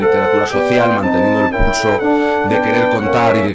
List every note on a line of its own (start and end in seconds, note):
0.00 0.50 A3
0.00 0.51 A4
0.00 0.50 C5
0.00 0.50 F#5
0.50 1.02 B3
0.50 0.76 G4
0.50 1.01 D5
0.50 1.00 G5
0.78 1.03 F4
1.02 1.50 C4
1.02 1.52 D#4
1.02 1.51 C5
1.02 1.52 A5
1.50 2.00 C#4
1.50 2.01 E4
1.50 1.76 A#4
1.50 1.99 G5
1.76 2.51 A4
1.99 2.49 D4
1.99 3.00 D4
1.99 2.49 F#5
2.49 2.99 B3
2.49 2.99 B4
2.49 2.99 G5
2.99 3.49 C#4
2.99 3.49 C#5
2.99 3.24 F#5
3.05 3.49 A#3
3.26 3.49 E5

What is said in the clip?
literatura social, manteniendo el pulso de querer contar y de